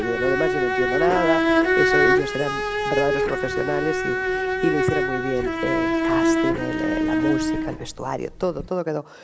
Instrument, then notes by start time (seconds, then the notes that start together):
cello
0.00 F#4
1.14 E4
1.64 F#4
2.18 G#4
3.29 F#4
5.44 E4
6.57 D#4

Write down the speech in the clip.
de lo demás yo no entiendo nada, eso, ellos eran verdaderos profesionales y, y lo hicieron muy bien. El casting, el, la música, el vestuario, todo, todo quedó